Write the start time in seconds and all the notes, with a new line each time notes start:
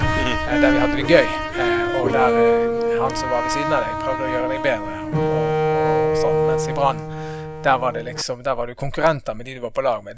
0.00 D#4
0.49 D4
1.04 D#4
1.52 F4
2.09 A#3
3.07 D#4
5.12 D#3